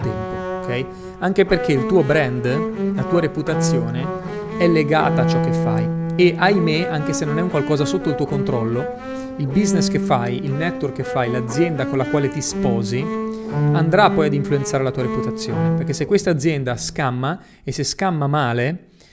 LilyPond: \new Staff \with { instrumentName = "double bass" } { \time 4/4 \tempo 4 = 120 fis2. b8 a8 | gis4 a8 g8 fis4 e4 | fis8 gis8 a4 e2~ | e4 a8 b8 cis'8 a8 d'8 cis'8 |
b8 g8 a8 b8 c'4 g4~ | g4 c'4 b8 a8 b8 cis'8 | d'4 g4 a4 d4 | g4 gis4 a4 e4 | }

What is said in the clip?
tempo. Ok? Anche perché il tuo brand, la tua reputazione è legata a ciò che fai e ahimè, anche se non è un qualcosa sotto il tuo controllo, il business che fai, il network che fai, l'azienda con la quale ti sposi, andrà poi ad influenzare la tua reputazione. Perché se questa azienda scamma e se scamma male,